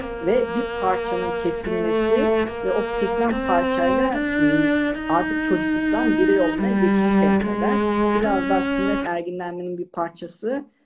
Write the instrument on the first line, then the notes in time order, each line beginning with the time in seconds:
cello
0.00 A#3
1.65 A3
2.47 A#3
3.31 C4
4.12 D4
4.94 D#4
6.58 G3
7.42 G#3
8.23 C#4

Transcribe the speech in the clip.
ve bir parçanın kesilmesi ve o kesilen parçayla artık çocukluktan birey olmaya geçişi temsil eder. Biraz daha sünnet erginlenmenin bir parçası